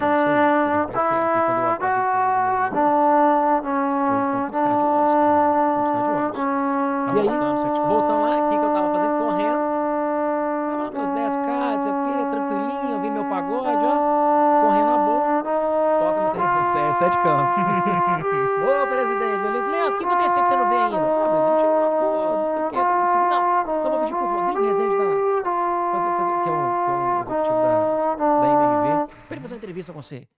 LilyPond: \new Staff \with { instrumentName = "trombone" } { \time 4/4 \tempo 4 = 66 d'4 e'4 fis'4 d'4 | cis'4 d'2 cis'4 | d'1 | cis'2. d'4~ |
d'4 dis'4 f'2 | g'2 f'4 dis'4~ | dis'4 f'4 dis'8 f'8 g'4 | f'2 dis'4 d'4 | }